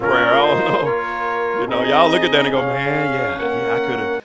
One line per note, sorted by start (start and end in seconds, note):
0.00 1.68 A#3
0.00 0.42 C#4
0.00 0.83 F4
0.00 0.43 A#4
0.42 0.84 D#4
0.42 0.84 C5
0.83 1.68 F4
0.83 1.67 A#4
0.83 1.68 C#5
1.67 2.53 C4
1.67 2.52 D#4
1.67 3.36 G#4
1.67 2.54 D#5
2.54 3.38 C#4
2.54 4.20 C#4
2.54 3.38 F5
3.38 4.20 A#3
3.38 4.20 A#4
3.38 4.20 F#5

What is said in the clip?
prayer. I don't know. You know, y'all look at that and go, man, yeah, yeah, I could have